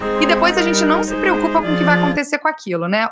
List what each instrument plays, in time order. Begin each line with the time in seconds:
0.00 cello G#3 C4, trumpet D#4, clarinet G#4
0.53 cello G3 D#4, clarinet A#4
1.07 cello G#3, trumpet G#4, clarinet C5
1.62 cello F3 F4, clarinet D5